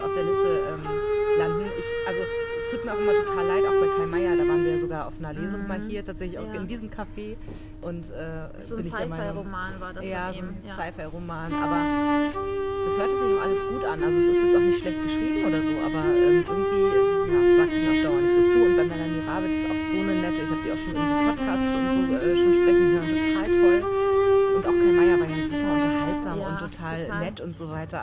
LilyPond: \new Staff \with { instrumentName = "viola" } { \time 4/4 \tempo 4 = 73 g'4 gis'4 ais'4. gis'8 | g'4 f'4 dis'2~ | dis'1~ | dis'2 d'4 g'4~ |
g'4 f'4 dis'4. f'8 | g'4 f'8 dis'8 f'4 dis'4~ | dis'4. d'8 c'4 f'4 | dis'8 f'8 g'4 f'8. dis'16 d'4 | }